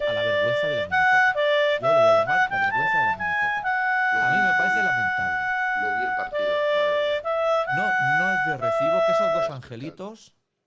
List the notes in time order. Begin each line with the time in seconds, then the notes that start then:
0.00 D5
0.90 F#5
1.34 D5
1.81 E5
2.26 F#5
2.49 G5
2.70 A5
3.18 G#5
3.63 F#5
6.31 D5
7.23 E5
7.66 F#5
8.60 E5